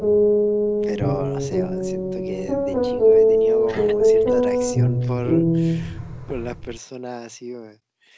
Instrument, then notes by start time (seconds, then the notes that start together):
tuba
0.00 G#3
1.00 C#3
1.51 F#3
2.48 C#4
2.73 B3
2.98 A3
3.75 G#3
3.99 A3
4.25 B3
4.75 B2
5.27 E3